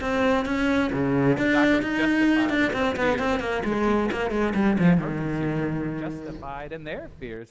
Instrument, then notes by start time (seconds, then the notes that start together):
cello
0.00 C4
0.45 C#4
0.92 C#3
1.37 D4
1.82 D#4
2.49 D4
2.73 C4
2.96 B3
3.18 C4
3.39 A#3
3.64 G#3
4.11 A#3
4.30 G#3
4.54 G3
4.78 F3
4.97 D#3